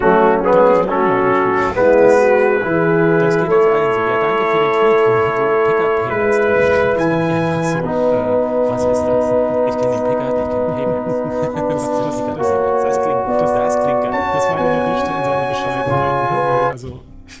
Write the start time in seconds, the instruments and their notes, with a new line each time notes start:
0.00 tuba F#3, trombone A3, horn C#4, trumpet F#4
0.43 trombone B3, trumpet G#4
0.87 trombone C#4, horn F#4, trumpet A4
1.73 tuba G#3, trombone B3, horn E4, trumpet B4
2.17 horn F#4
2.61 tuba E3, trombone E4, horn G#4
3.46 tuba A3, horn A4, trumpet C#5
6.09 tuba G#3, trumpet B4, horn B4
6.95 tuba E3, trumpet G#5
7.82 tuba B3, trombone D#4, trumpet F#5
11.52 trombone D4
12.37 tuba A#3, trombone F#4, horn C#5
13.26 tuba B3, horn D5
14.11 tuba C#4, horn C#5, trumpet A5
14.56 tuba B3, trumpet G#5
14.99 tuba C#4
15.86 tuba C#3, trombone F4
16.32 horn B4